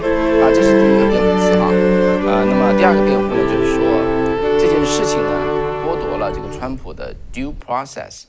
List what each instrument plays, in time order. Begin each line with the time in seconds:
0.00 cello A3, viola E4, violin A4 C5
0.58 cello G3
1.09 cello F#3, viola D4, violin D5
1.67 violin C5
2.20 cello G3, violin G4 B4
3.27 cello C3, viola E4, violin A4
4.40 cello D3, viola D4, violin F#4